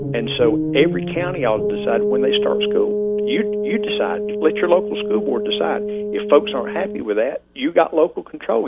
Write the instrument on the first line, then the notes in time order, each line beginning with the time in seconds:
tuba
0.00 C#3
0.39 D#3
0.78 F3
1.16 C#3
1.56 G#3